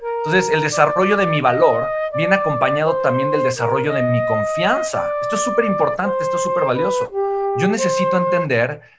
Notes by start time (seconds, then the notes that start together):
0.00 A#4
0.70 D5
1.43 D#5
2.10 D5
2.84 C5
3.55 A#4
3.86 D#5
4.91 D5
6.03 C5
6.72 B4
7.08 G4
7.76 C5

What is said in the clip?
Entonces, el desarrollo de mi valor viene acompañado también del desarrollo de mi confianza. Esto es súper importante, esto es súper valioso. Yo necesito entender